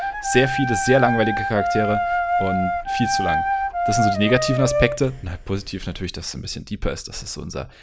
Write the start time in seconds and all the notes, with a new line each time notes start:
0.00 G5
0.11 G#5
0.23 G5
1.53 F5
2.84 G5
3.72 F5
4.14 D#5
4.57 D5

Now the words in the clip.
sehr viele, sehr langweilige Charaktere und viel zu lang. Das sind so die negativen Aspekte. Na, positiv natürlich, dass es ein bisschen deeper ist, dass es so unser,